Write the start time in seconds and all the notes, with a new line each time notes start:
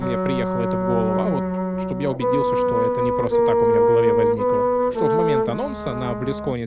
0.00 F#3
2.19 B3
3.29 A#3
4.36 B3
4.94 A3
5.46 G#3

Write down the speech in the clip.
у меня приехало это в голову, а вот чтобы я убедился, что это не просто так у меня в голове возникло. Что в момент анонса на BlizzCon